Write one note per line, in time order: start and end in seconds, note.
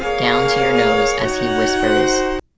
0.00 1.22 A#3
0.00 1.21 G#4
0.00 1.81 C#5
0.00 1.20 F5
1.21 2.40 D#4
1.21 2.40 F#4
1.21 2.40 F#5
1.81 2.40 C5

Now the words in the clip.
down to your nose as he whispers,